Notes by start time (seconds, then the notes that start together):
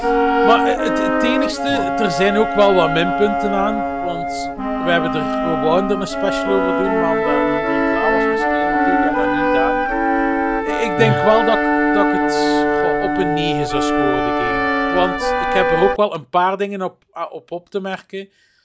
0.00 A#3 C#4 A#4 F#5
0.75 C4 D#4 G#4 D#5
1.50 C#4
1.57 F5
3.04 C#3
4.56 G#3 C4 D#5
6.08 C#4 E5
6.44 B3
6.83 A3 A4
7.22 B3 D4
7.61 C#4 E4
8.00 A3 C#4
8.36 D4 F#5
8.73 C#4
9.11 B3 B4 G5
9.85 C#4 E4 A4
10.64 D4 F#5
12.18 D3
13.68 D4 A4 D5
14.44 C#4
15.17 B3 B4 G5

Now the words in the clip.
Maar het, het enigste, er zijn ook wel wat minpunten aan. Want we, hebben er, we wouden er een special over doen, maar omdat niet iedereen klaar was met spelen natuurlijk, hebben we dat niet gedaan. Ik denk wel dat ik, dat ik het goh, op een 9 zou scoren, de game. Want ik heb er ook wel een paar dingen op, ah, op op te merken.